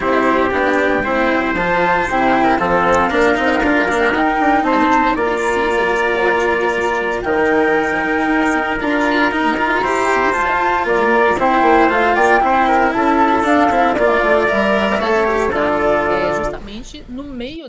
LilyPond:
<<
  \new Staff \with { instrumentName = "flute" } { \time 4/4 \tempo 4 = 116 c''4 g''2 a''4 | g''4 f''2. | g''4 a''4 ais''2~ | ais''2 g''2~ |
g''4 ais''2. | a''4 ais''4 g''4 f''8 g''8~ | g''4 a''4 f''4 d''4 | e''2 d''2 | }
  \new Staff \with { instrumentName = "trumpet" } { \time 4/4 g'2 c''2~ | c''8. ais'16 a'4 ais'2~ | ais'4 c''4 d''2~ | d''2 ais'2~ |
ais'2. c''4~ | c''4 d''4 c''4. d''8 | c''8 ais'8 a'2 d''4~ | d''4 cis''4 a'2 | }
  \new Staff \with { instrumentName = "cello" } { \time 4/4 e'4 d'4 e'4 f'4 | e'4 c'4 d'8 dis'8 f'8 d'8 | dis'2 f'2~ | f'2 dis'2~ |
dis'4 f'4 dis'8 f'8 g'4 | f'2 e'4 f'4 | e'2 d'8 e'8 f'4 | ais'4 a'8 g'8 f'2 | }
  \new Staff \with { instrumentName = "bassoon" } { \time 4/4 c'4 b4 c'4 f4 | c4 f4 ais8 c'8 d'8 ais8 | dis'8 d'8 c'4 ais2~ | ais2 dis2 |
dis'4 d'4 dis'4 e'4 | f'4 ais4 c'8 ais8 a8 ais8 | c'4 cis'4 d'8 c'8 ais8 a8 | g4 a4 d2 | }
>>